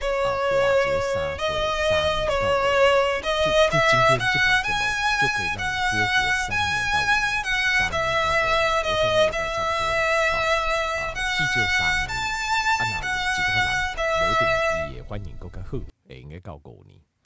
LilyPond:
\new Staff \with { instrumentName = "violin" } { \time 4/4 \tempo 4 = 129 cis''2. dis''4~ | dis''4 cis''2 dis''4 | e''4 fis''4 gis''2 | fis''2 gis''2 |
fis''4 e''2 dis''4 | e''1 | fis''2 a''2 | fis''2 e''2 | }